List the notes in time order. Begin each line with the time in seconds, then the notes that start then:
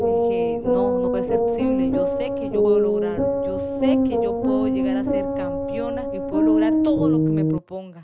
0.00 A#3
0.64 B3
1.29 A#3
1.58 C4
1.91 C#4
2.51 G#3
3.17 C#4
3.80 C4
4.11 A#3
4.42 C4
5.06 C#4
6.32 D#4
6.96 D#3